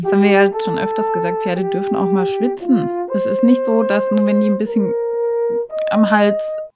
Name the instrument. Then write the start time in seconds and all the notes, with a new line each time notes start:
horn
0.03 G4
0.52 A4
1.55 G4
2.60 F4
3.08 C5
4.65 A#4
5.69 D#5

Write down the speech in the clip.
das haben wir ja schon öfters gesagt, Pferde dürfen auch mal schwitzen. Es ist nicht so, dass nur wenn die ein bisschen am Hals,